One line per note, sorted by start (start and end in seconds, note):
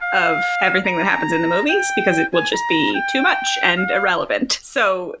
0.00 0.83 F5
0.84 1.67 A#5
1.68 2.30 G5
2.31 2.52 G#5
2.52 2.93 A#5
2.93 3.76 G5
3.76 4.17 F5